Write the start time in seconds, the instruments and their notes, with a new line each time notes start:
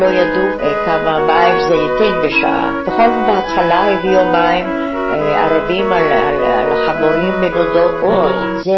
0.00 bassoon G#3, clarinet D#4, oboe G#4, flute B4
0.57 clarinet G#4, oboe B4, flute D#5
1.12 bassoon A#3, clarinet F#4, oboe C#5, flute F#5
1.71 bassoon B3, oboe B4, flute D#5
2.27 bassoon C#4, clarinet E4, oboe A#4, flute C#5
2.84 bassoon D#4, clarinet F#4, oboe B4, flute F#5
3.43 bassoon E4, clarinet E4, flute G#5
4.02 bassoon B3, clarinet D#4, flute F#5
4.59 bassoon C#4, clarinet E4, flute E5
4.91 clarinet F#4, oboe A#4
5.17 bassoon G#3, clarinet G#4, oboe B4
5.75 bassoon A#3, clarinet F#4, oboe C#5
6.33 bassoon B3, oboe B4, flute D#5
6.63 bassoon A#3
6.93 bassoon G#3, clarinet E4, flute E5
7.19 bassoon F#3, clarinet F#4, flute D#5
7.48 bassoon E3, clarinet G#4, flute C#5
8.05 bassoon F#3, clarinet F#4, oboe A#4
8.37 clarinet E4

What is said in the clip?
לא ידעו אה, כמה מים זה ייתן בשעה. בכל זאת בהתחלה הביאו מים אה, ערבים על, על, על החמורים בנודות אור. זה